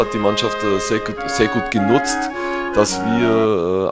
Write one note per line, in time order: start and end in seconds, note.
0.00 1.16 G#3
0.00 1.71 G#4
0.00 1.14 C5
0.00 1.16 D#5
1.16 1.28 C#4
1.16 1.73 C#5
1.16 1.43 F5
1.28 1.72 C#3
1.43 1.71 F#5
1.73 2.02 C#4
1.73 2.31 C#4
1.73 2.29 G#4
1.73 2.01 F5
2.01 2.31 D#4
2.01 2.29 F#5
2.29 2.87 C#3
2.29 2.87 F4
2.29 2.72 C#5
2.29 2.87 G#5
2.72 2.86 B4
2.87 3.44 F#3
2.87 3.45 C#4
2.87 3.45 A#4
2.87 3.18 F#5
3.20 3.45 E5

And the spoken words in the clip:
hat die Mannschaft äh, sehr gut, sehr gut genutzt, dass wir